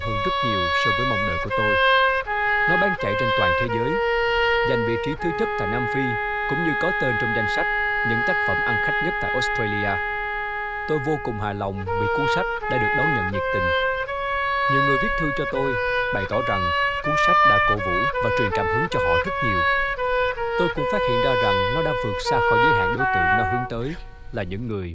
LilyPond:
\new Staff \with { instrumentName = "oboe" } { \time 4/4 \tempo 4 = 81 cis''2 c''4 gis'4 | c''4 ais'2 gis'4~ | gis'1~ | gis'1 |
ais'4 gis'4 c''4 cis''4~ | cis''4 b'4 cis''4 d''4 | cis''8 b'8 a'8 b'8 cis''4 b'8 ais'8 | b'2 ais'4 fis'4 | }